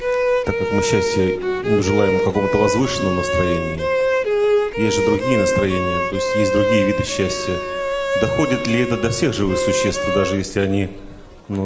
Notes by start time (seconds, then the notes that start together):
0.00 B4
0.44 A#4
1.41 F#4
1.63 G#4
1.83 A#4
2.34 B4
2.83 C#5
3.78 C5
4.24 G#4
4.73 A#4
5.19 C5
5.68 C#5
6.12 C5
7.07 C#5
9.47 C5
9.92 C#5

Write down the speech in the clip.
Так как мы счастье мы желаем в каком-то возвышенном настроении, есть же другие настроения, то есть есть другие виды счастья. Доходит ли это до всех живых существ, даже если они ну,